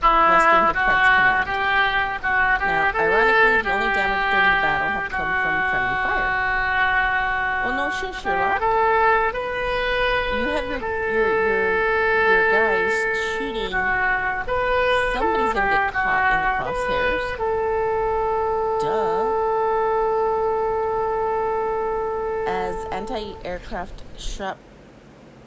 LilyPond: \new Staff \with { instrumentName = "oboe" } { \time 4/4 \tempo 4 = 82 e'4 fis'4 g'4 fis'8 g'8 | a'4 g'2 fis'4~ | fis'2.~ fis'16 g'8 a'16~ | a'8. b'2 a'4~ a'16~ |
a'2~ a'8. fis'4 b'16~ | b'8. a'8 g'8 fis'4 b'4 a'16~ | a'1~ | a'1 | }